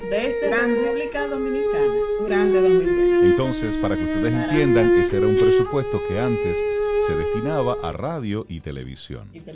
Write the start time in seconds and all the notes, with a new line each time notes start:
0.00 A#4
1.15 G#4
2.27 F#4
2.84 F4
3.43 D#4
4.53 F4
5.10 F#4
5.65 G#4